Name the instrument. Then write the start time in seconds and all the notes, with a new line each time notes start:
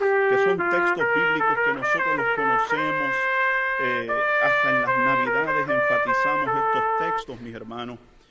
trumpet
0.00 G4
0.58 F4
0.99 A#4
1.39 A4
1.56 A#4
1.81 D5
1.98 C5
2.17 A#4
2.37 A4
2.69 A#4
2.76 C5
4.08 D5
4.87 C5
5.26 A#4
5.47 C5
5.67 D5
6.07 C5
6.46 A4